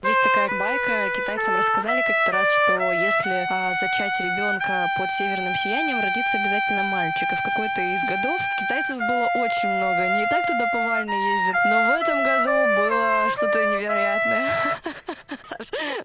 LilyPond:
\new Staff \with { instrumentName = "trumpet" } { \time 4/4 \tempo 4 = 130 c''4 b'2 a'4 | e''4 d''4 e''4 fis''4~ | fis''2 g''2~ | g''1~ |
g''2.~ g''8 f''8~ | f''1 | ais''4 f''4 e''4 d''4 | c''4 d''4 e''2 | }